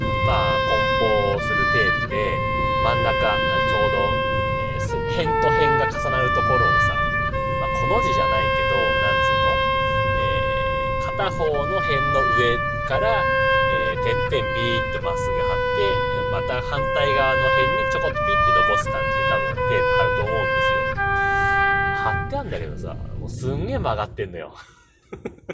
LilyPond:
\new Staff \with { instrumentName = "oboe" } { \time 4/4 \tempo 4 = 86 c''2 d''4 c''4~ | c''2. ais'8 a'8~ | a'8 d''2 c''4.~ | c''1~ |
c''8 d''2 c''4. | b'8 c''4 b'2~ b'8 | c''2 d''4 c''4 | b'4 c''4 g'2 | }